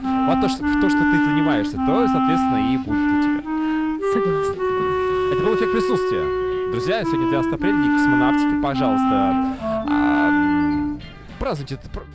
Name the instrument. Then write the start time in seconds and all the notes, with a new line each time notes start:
clarinet
0.00 C4
0.59 D4
1.73 C4
2.85 D4
3.42 D#4
3.98 G4
4.55 F#4
6.99 E4
7.58 D4
8.70 C4
9.57 A3
9.84 D4